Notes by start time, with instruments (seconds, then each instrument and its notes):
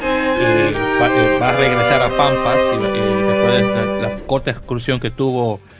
0.00 cello C4, viola D#4, violin C5 G#5
0.35 cello D4, viola F4
0.72 cello D#4, viola G4, violin A#4 G5
1.07 violin C5
1.41 cello B3, viola G#4, violin D5 F5
1.73 viola G4
2.07 cello C4, violin C5 D#5
2.77 cello G3, violin B4 D5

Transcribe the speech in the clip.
sí. va, va, a regresar a Pampas y, después de la, la corta excursión que tuvo